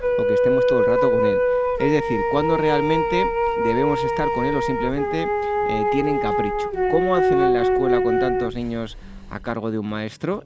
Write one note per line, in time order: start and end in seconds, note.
0.00 1.78 B4
1.78 4.91 A#4
4.95 6.72 G#4
6.72 8.52 F#4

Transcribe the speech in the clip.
o que estemos todo el rato con él. Es decir, cuando realmente debemos estar con él o simplemente eh, tienen capricho. ¿Cómo hacen en la escuela con tantos niños a cargo de un maestro?